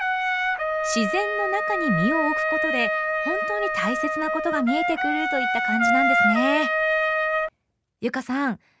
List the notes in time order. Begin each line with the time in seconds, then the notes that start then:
0.00 F#5
0.58 D#5
4.66 F5
4.96 F#5
5.80 F5
6.35 D#5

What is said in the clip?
自然の中に身を置くことで本当に大切なことが見えてくるといった感じなんですね。ゆかさん、